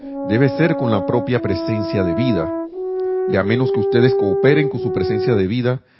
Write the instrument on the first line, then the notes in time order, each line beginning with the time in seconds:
horn
0.00 C#4
1.33 E4
2.72 F#4
3.41 G4
4.75 F#4